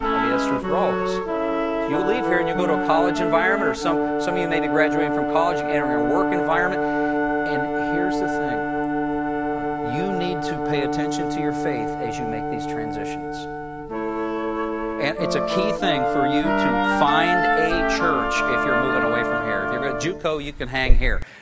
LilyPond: <<
  \new Staff \with { instrumentName = "flute" } { \time 4/4 \tempo 4 = 95 a'8 b'8 cis''4 e''4 fis''4~ | fis''4 e''4 fis''2~ | fis''1~ | fis''1~ |
fis''1~ | fis''2 cis''2 | d''4 f''4 e''8 f''16 g''16 f''4 | e''8 d''2.~ d''8 | }
  \new Staff \with { instrumentName = "oboe" } { \time 4/4 e'4 a'2.~ | a'1~ | a'1~ | a'1~ |
a'1~ | a'1~ | a'2 ais'4 a'4 | g'8 f'2.~ f'8 | }
  \new Staff \with { instrumentName = "clarinet" } { \time 4/4 cis'4 fis'4 e'2 | d'4. cis'8 d'2~ | d'1~ | d'1~ |
d'1~ | d'2 e'2 | a4 d'2. | cis'4 a2. | }
  \new Staff \with { instrumentName = "bassoon" } { \time 4/4 a8 gis8 fis4 cis4 d8 e8 | fis8 d8 a4 d2~ | d1~ | d1~ |
d1~ | d2 a2 | f8 e8 d4 g4 a4~ | a4 d2. | }
>>